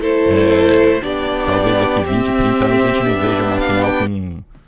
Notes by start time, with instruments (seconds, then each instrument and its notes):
0.00 cello A3, viola E4, violin A4 C5
1.01 cello B3, viola D4, violin G4 D5
2.05 cello C4, viola C4, violin E5
3.04 cello B3, viola D4
3.59 violin F5
3.83 violin G5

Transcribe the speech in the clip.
é, talvez daqui 20, 30 anos a gente não veja uma final com,